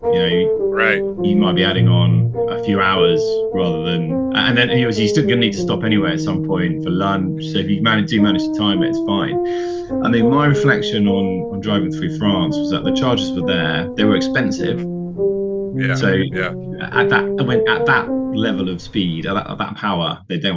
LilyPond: \new Staff \with { instrumentName = "tuba" } { \time 4/4 \tempo 4 = 103 ais8 a8 g4 f4 ais,4 | ais4 a4 ais4 c'4 | ais8 gis8 g8 f8 dis2~ | dis2 dis'4 e'4 |
f'4 c'8 ais8 gis4 ais4 | dis4 dis'8 d'8 c'4 b4 | c'4 f4 g4 c4 | fis4 g4 a8 ais8 c'4 | }